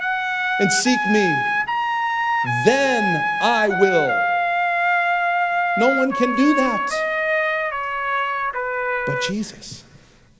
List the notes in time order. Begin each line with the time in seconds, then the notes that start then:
0.00 F#5
0.84 G#5
1.66 A#5
2.46 G#5
3.69 F#5
4.08 F5
6.10 C#5
6.90 D#5
7.71 C#5
8.54 B4